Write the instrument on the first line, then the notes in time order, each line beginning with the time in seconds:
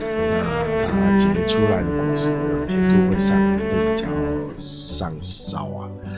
cello
0.00 A3
0.44 A#3
0.65 A3
0.91 G3
1.35 A3
1.78 D3
2.67 F#3
3.14 G3
3.58 A3
4.04 D3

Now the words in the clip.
那它结出来的果实那种甜度会上，会比较上少啊，